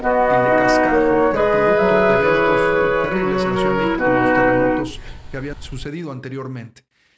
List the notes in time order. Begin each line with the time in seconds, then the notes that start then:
0.00 B3 F#4 D#5
0.46 D#4
0.89 A#3 C#5
1.31 G#3 G#4 B4 D#5
1.78 F#3 E5
2.20 E3 C#5
3.08 F#3 F#4
3.53 A#4
3.79 E4
3.95 B2 D#4 F#4 B4